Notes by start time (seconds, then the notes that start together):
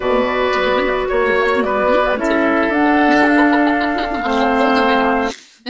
0.00 B2 F#4 B4 D5
0.52 B3
1.08 A#3 C#5
1.62 B3 B4 D5
2.16 C#4 E4 A4 E5
2.68 D4 F#5
3.28 F5
4.23 A3 C4 C5